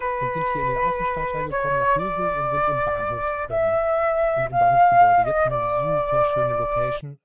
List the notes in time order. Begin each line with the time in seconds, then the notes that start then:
0.00 B4
1.50 C#5
1.98 D5
3.49 E5
4.51 F5
5.24 D#5
5.49 D5